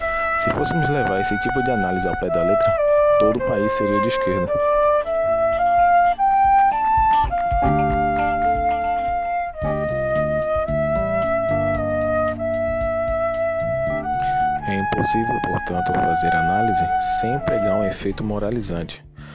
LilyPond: \new Staff \with { instrumentName = "flute" } { \time 4/4 \tempo 4 = 107 e''4 fis''2. | e''4 d''4 c''2 | d''4 e''4 f''4 g''4 | a''4 f''2.~ |
f''4 dis''2 e''4~ | e''4 dis''4 e''2~ | e''4 fis''4 gis''2 | fis''2. e''4 | }